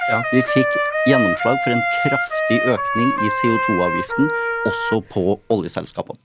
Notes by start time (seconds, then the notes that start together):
0.00 F5
0.23 D#5
0.46 D5
0.91 D#5
1.38 F5
2.30 D#5
2.76 C#5
3.17 C5
4.09 A#4